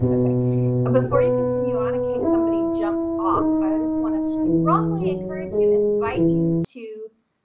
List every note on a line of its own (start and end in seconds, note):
0.00 1.10 B2
1.11 2.22 B3
2.23 3.34 E4
3.35 4.45 D#4
4.45 4.99 E3
4.99 5.51 F#3
5.51 6.07 G#3
6.16 6.65 E3